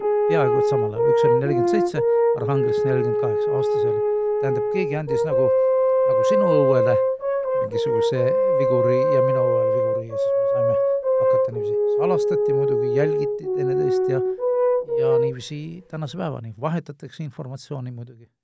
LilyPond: \new Staff \with { instrumentName = "horn" } { \time 4/4 \tempo 4 = 125 gis'2 ais'4 f'4 | ais'4 gis'2.~ | gis'2~ gis'8 ais'8 c''4~ | c''2. cis''8 c''8 |
ais'4 c''2.~ | c''4 cis''2 c''4 | gis'1 | fis'2 b'4 ais'4 | }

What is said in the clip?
peaaegu et samal ajal, üks oli nelikümmend seitse, Arhangelsk nelikümmend kaheksa, aasta see oli. tähendab, keegi andis nagu, nagu sinu õuele mingisuguse viguri ja minu õuele viguri ja siis me saime hakata niiviisi, salastati muidugi, jälgiti teineteist ja ja niiviisi tänase päevani vahetatakse informatsiooni muidugi